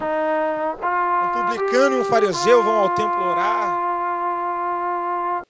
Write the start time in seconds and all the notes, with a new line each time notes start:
0.00 D#4
0.82 F4
1.56 G4
2.32 F4